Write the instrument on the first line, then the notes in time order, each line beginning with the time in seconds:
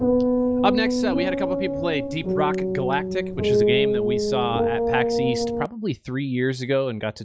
tuba
0.00 B3
1.12 C#4
2.24 F#3
3.38 G#3
4.54 A#3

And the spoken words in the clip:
Up next, uh, we had a couple of people play Deep Rock Galactic, which is a game that we saw at PAX East probably three years ago and got to